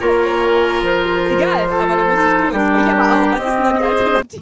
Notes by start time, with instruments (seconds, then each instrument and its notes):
0.00 bassoon A#3, clarinet F4, oboe A#4, flute C#5
0.82 bassoon F3, flute C5
1.70 oboe A4
2.11 clarinet D#4
2.51 bassoon G3, clarinet D4, oboe G4, flute A#4
3.36 bassoon C4, clarinet C4, flute D#5
3.79 clarinet G#4, oboe C5